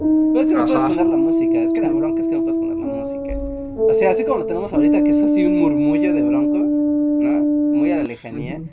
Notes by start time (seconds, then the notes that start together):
0.00 D#4
0.95 E4
2.82 C#4
3.76 A3
4.73 D4